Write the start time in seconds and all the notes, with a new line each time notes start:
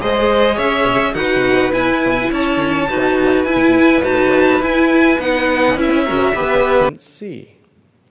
0.00 G#3 G#4 C5 D#5
0.55 C#4 C#5 E5
1.14 D#4 F#4 B4 F#5
1.71 E4 G#5
2.31 C#4 C#5 A5
2.89 D#4 F#4 B4
3.44 E4 G#5
4.03 D#4 F#4 A5
4.60 E4 G#5
5.18 B3 D#4 F#5
5.75 C#4 E4 E5
6.03 F#4 A#4
6.34 B3 G4 B4